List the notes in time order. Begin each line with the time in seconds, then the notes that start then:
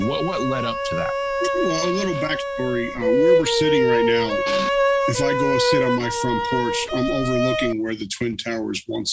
0.00 C#5
3.01 B4
3.43 A#4
4.29 C#5
5.14 B4
6.01 A#4
6.88 D#5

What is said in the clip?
What what led up to that? well, a little backstory. Uh, where we're sitting right now, if I go sit on my front porch, I'm overlooking where the Twin Towers once